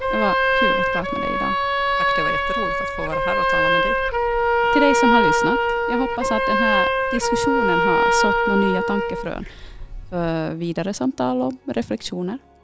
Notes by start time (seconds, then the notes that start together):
0.00 C5
1.03 C#5
3.11 C5
4.12 A#4
6.19 C5
7.20 A#4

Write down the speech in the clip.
Det var kul att prata med dig idag. Tack, det var jätteroligt att få vara här och tala med dig. Till dig som har lyssnat, jag hoppas att den här diskussionen har sått några nya tankefrön för vidare samtal och reflektioner.